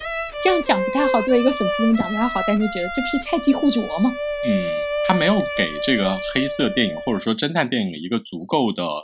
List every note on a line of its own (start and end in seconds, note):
0.00 0.31 E5
0.32 0.64 D5
0.65 1.28 C5
1.28 1.93 D5
1.94 2.59 E5
2.60 3.24 F5
3.25 7.25 D5